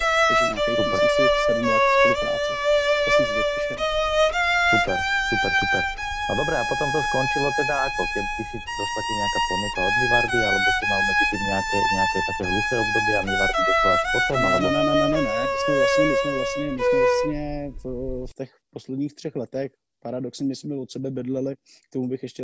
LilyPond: \new Staff \with { instrumentName = "violin" } { \time 4/4 \tempo 4 = 111 e''4 d''2 cis''4 | d''2. dis''4 | f''4 g''2 gis''4~ | gis''1 |
ais''2 gis''4 fis''4 | gis''4 a''2 gis''4~ | gis''8 fis''8 e''4 fis''8 e''8 dis''4 | cis''2. b'4 | }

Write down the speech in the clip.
Takže nějakých, super. myslím si, sedm let spolupráce vlastně s Jetfishem. Super, super, super. No dobré, a potom to skončilo teda ako? Ty, ty si došla ti nejaká ponuka od Mivardy, alebo si mal mezi tým nějaké, nějaké také hluché období a Mivardy došlo až potom? Ne, alebo... ne, ne, ne, ne, ne, my jsme vlastně, my jsme vlastně, my jsme vlastně v, v těch posledních třech letech paradoxně my jsme od sebe bydleli, k tomu bych ještě